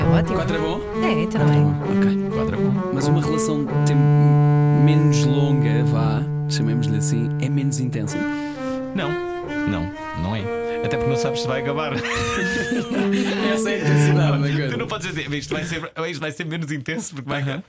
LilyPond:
\new Staff \with { instrumentName = "double bass" } { \time 4/4 \tempo 4 = 130 e8 fis8 gis4 a4 d4 | g4 a8 g8 fis8 d8 a4 | d1~ | d1~ |
d4. d'4 c'4 f'8~ | f'8 d'4 dis'4 ais4.~ | ais1 | g4 a4 d2 | }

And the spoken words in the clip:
é ótimo. Quatro é bom? É, então não Quatro é? bom, ok. Quatro é bom. Mas uma relação tem menos longa, vá, Hum. chamemos-lhe assim, é menos intensa? Não, não, não é. Até porque não sabes se vai acabar. Essa é a intensidade da coisa. Tu não podes dizer, isto vai ser, isto vai ser menos intenso porque vai acabar.